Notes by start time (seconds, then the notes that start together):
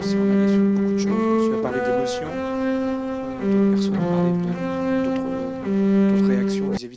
0.00 G3
1.11 A3
1.70 B3
2.27 C4
3.39 G3
3.97 F3
4.53 C4
5.63 G3